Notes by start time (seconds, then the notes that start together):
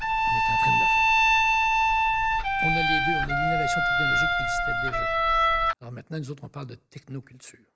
0.00 A5
2.44 G5
3.28 F5
4.92 E5